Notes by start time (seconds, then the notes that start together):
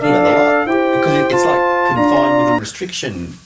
0.00 D4 A4 D5 F5
0.65 E4 G4 C5 G5
1.30 F4 A5
1.96 D4 D5 A#5